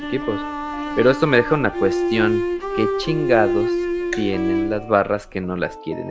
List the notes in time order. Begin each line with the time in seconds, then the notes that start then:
0.00 D4
1.73 F4
2.61 G4
3.04 F4
4.32 E4